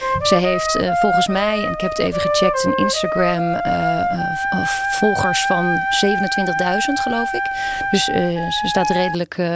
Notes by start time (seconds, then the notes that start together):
0.00 C5
0.20 D5
0.42 D#5
0.86 F5
1.26 D#5
2.11 D5
2.53 C5
2.93 D#5
3.35 F5
4.16 G5
8.34 G#5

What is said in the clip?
Ze heeft uh, volgens mij, en ik heb het even gecheckt, een Instagram uh, uh, volgers van 27.000 geloof ik. Dus ze staat redelijk